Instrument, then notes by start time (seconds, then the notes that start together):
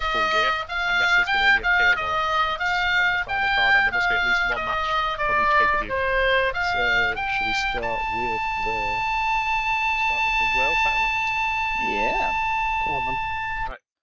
oboe
0.00 D#5
0.68 F5
1.26 G5
1.63 F5
1.96 D#5
2.59 F5
3.28 G5
3.92 F5
4.55 D#5
5.18 D5
5.88 C5
6.53 F5
7.15 G5
7.82 A5